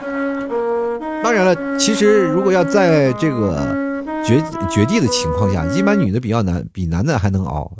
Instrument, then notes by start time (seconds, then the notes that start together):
bassoon
0.00 C#4
0.49 A#3
0.99 D#4
1.52 C#4
2.02 C4
2.52 C#4
3.04 G#3
3.53 C#4
4.05 D#4
4.52 E4
5.04 B3
5.56 C#4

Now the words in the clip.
当然了，其实如果要在这个绝绝地的情况下，一般女的比较难，比男的还能熬。